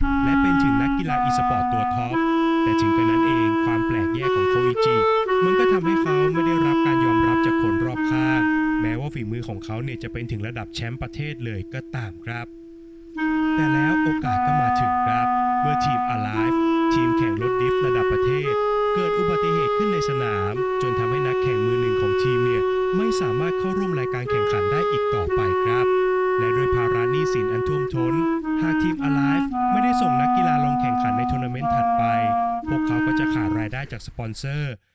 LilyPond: \new Staff \with { instrumentName = "clarinet" } { \time 4/4 \tempo 4 = 57 cis'4 b4 e'2 | fis'8 a'8 fis'8 e'16 fis'16 e'4. dis'8~ | dis'8 e'2.~ e'8~ | e'8 dis'4 b2 e'8~ |
e'8 fis'4 gis'2 fis'8~ | fis'2. gis'4 | fis'2~ fis'8 e'8 dis'8 cis'8 | b2 ais4 dis'4 | }